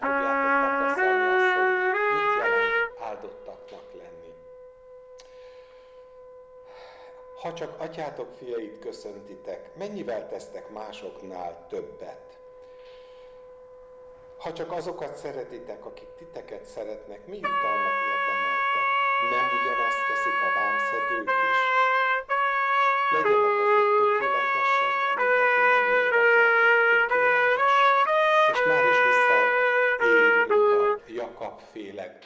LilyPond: \new Staff \with { instrumentName = "trumpet" } { \time 4/4 \tempo 4 = 62 cis'4 fis'4 gis'8 ais'8 b'4~ | b'1~ | b'1~ | b'1~ |
b'2 cis''2~ | cis''2 c''4 cis''4 | gis'4 cis''4 b'4 ais'4 | b'8 cis''8 dis''8 b'4. ais'8 gis'8 | }